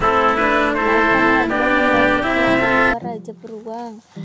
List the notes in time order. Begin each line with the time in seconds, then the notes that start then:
0.00 A3 C4 E4 A4
0.35 D4 B4
0.74 E4 A4 C5
1.48 B3 D4 G4 D5
2.22 C4 E4 E5
2.60 F4 A4